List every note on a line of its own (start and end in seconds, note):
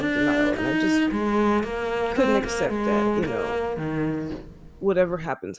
0.00 0.54 D4
0.56 1.10 D#4
1.11 1.63 G#3
1.63 2.16 A#3
2.16 2.43 C4
2.44 2.69 A#3
2.69 3.22 G#3
3.26 3.77 A#3
3.77 4.30 D#3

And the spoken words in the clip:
of denial and I just couldn't accept that, you know, whatever happens